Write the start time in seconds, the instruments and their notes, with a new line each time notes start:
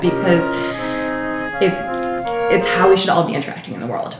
0.00 bassoon C#4, clarinet G4, oboe A#4, flute D#5
0.36 clarinet F4
0.73 bassoon C4, clarinet D#4, oboe G#4
1.49 clarinet C#4, bassoon C#4, flute F5
1.85 bassoon C4, clarinet F4
2.23 bassoon A#3, clarinet A#4, oboe C#5
2.58 clarinet G#4, oboe C5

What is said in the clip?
because it it's how we should all be interacting in the world.